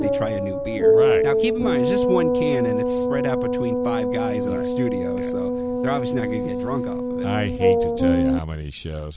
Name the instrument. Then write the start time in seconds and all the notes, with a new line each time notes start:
tuba
0.00 C#4
0.79 A3
1.60 B3
7.59 A#3
7.99 C4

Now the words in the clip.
they try a new beer. Right. now, keep in mind it's just one can and it's spread out between five guys in the studio, so they're obviously not going to get drunk off of it. I hate to tell you how many shows.